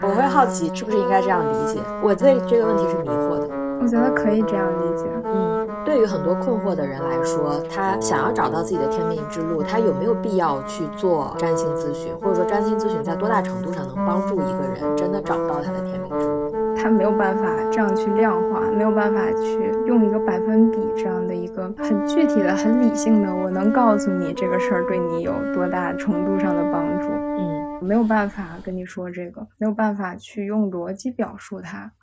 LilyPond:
\new Staff \with { instrumentName = "bassoon" } { \time 4/4 \tempo 4 = 69 fis4 b8 a8 gis8 fis8 e8 d8 | cis8 d8 e4 a8 gis8 fis4 | e4 a,4 a8 gis8 fis4 | gis4 e4 a4 fis4 |
g8 fis8 d8 e8 fis8 d8 a4~ | a1~ | a4 d'2 cis'4 | b4 cis'4 d'2 | }